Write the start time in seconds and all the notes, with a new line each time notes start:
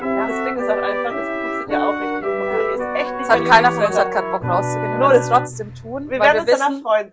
0.00 C4 E4 G4 E5
0.27 F#4 A4
0.56 B3 G4 B4 D5
1.10 C#4 E4 E5
1.68 D4 F#4 A4 F#5
1.99 A#4
2.21 G3 G4 B4 E5
2.50 A3
2.75 B3 F#4 D5
3.05 C#5
3.31 E3 G4
3.86 F#3 F#4 A#4
4.14 E4
4.42 B2 D4 F#4 B4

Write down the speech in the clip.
Ja. Und das Ding ist auch einfach, das pustet ja auch richtig den Kopf ja. durch. Ist echt nicht es hat keiner von uns hat gerade Bock rauszugehen. Wir werden es trotzdem tun. Wir werden uns wir wissen, danach freuen